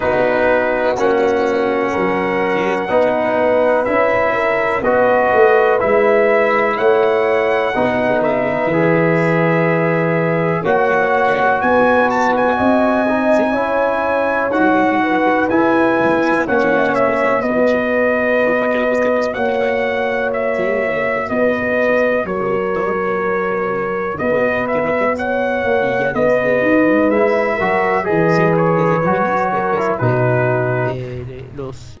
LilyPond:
<<
  \new Staff \with { instrumentName = "trumpet" } { \time 4/4 \tempo 4 = 62 b'4 fis''2. | e''4 dis''4 e''4 fis''4~ | fis''8 e''2~ e''8 fis''4 | gis''8 a''16 gis''2~ gis''16 fis''4 |
gis''4 fis''8 e''8 dis''2 | fis''4 e''4 dis''4 cis''4~ | cis''4 dis''8 e''8 fis''4 dis''4 | e''4 dis''8 cis''4. b'4 | }
  \new Staff \with { instrumentName = "horn" } { \time 4/4 fis'2 ais'4 b'4~ | b'8 ais'8 b'2 cis''4 | b'2. cis''4 | b'4 dis''4 cis''4. b'8~ |
b'4 cis''4 b'2 | cis''2 b'4 ais'4~ | ais'4 b'4 cis''4 b'4~ | b'8 ais'8 b'4. ais'8 fis'4 | }
  \new Staff \with { instrumentName = "trombone" } { \time 4/4 dis'4 cis'2 dis'4 | e'4 fis'4 e'2 | dis'4 gis'2 fis'4~ | fis'4. dis'8 e'4 fis'4 |
e'4 cis'4 fis'2~ | fis'1~ | fis'1 | e'8 fis'8 gis'4 fis'8. e'16 dis'4 | }
  \new Staff \with { instrumentName = "tuba" } { \time 4/4 b4 ais4 fis4 b4 | cis'4 b8 a8 gis4 a4 | b4 e2 ais4 | b4 c'4 cis'4 dis'4 |
e'4 ais4 b2 | ais2 b4 fis4~ | fis4 b4. ais8 b8 dis'8 | gis8 fis8 e4 fis4 b,4 | }
>>